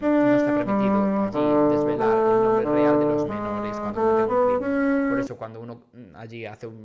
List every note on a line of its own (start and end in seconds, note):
0.01 0.65 D4
0.65 1.31 G3
1.32 1.97 D3
1.97 2.62 A3
2.62 3.27 D3
3.27 3.93 G#3
3.94 4.27 A3
4.27 4.59 B3
4.59 5.25 C#4